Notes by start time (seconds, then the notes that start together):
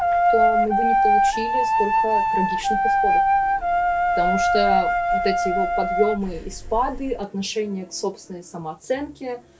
0.00 F5
0.68 G5
1.31 A5
2.62 G5
3.60 F5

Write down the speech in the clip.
то мы бы не получили столько трагичных исходов. Потому что вот эти его подъемы и спады, отношение к собственной самооценке,